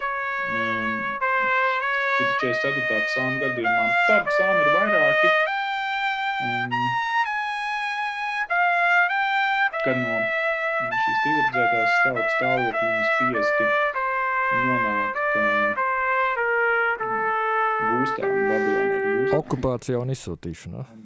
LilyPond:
\new Staff \with { instrumentName = "trumpet" } { \time 4/4 \tempo 4 = 99 cis''2 c''4 cis''4 | dis''2 f''4 d''4 | dis''4 g''2 ais''4 | gis''2 f''4 g''4 |
e''2 a''4 f''4 | e''8 f''16 g''16 e''4 d''4 c''4~ | c''4 d''4 c''4 ais'4 | a'2 g'2 | }